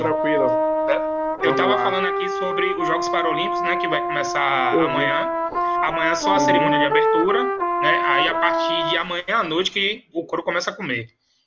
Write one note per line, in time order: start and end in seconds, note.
0.00 1.38 D#4
1.40 2.78 G4
2.78 4.83 F4
4.83 5.52 E4
5.54 5.88 F4
5.89 6.21 E4
6.21 6.89 D4
6.89 7.24 A4
7.27 7.59 G4
7.59 8.28 F4
8.29 8.98 E4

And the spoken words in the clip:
Tranquilo. Né? Eu estava falando aqui sobre os Jogos Paralímpicos, né, que vai começar uhum. amanhã. Amanhã só a uhum. cerimônia de abertura, né? Aí a partir de amanhã à noite que o couro começa a comer.